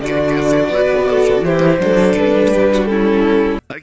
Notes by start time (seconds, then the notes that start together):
0.00 D3 D4 F#4 D5
0.68 B3 F#4 B4
1.09 A4
1.42 E3 E4 G4 C5
1.79 F#3 D4 A4
2.14 G3 B4
2.52 G4
2.71 F#4
2.85 C#4 E4 A4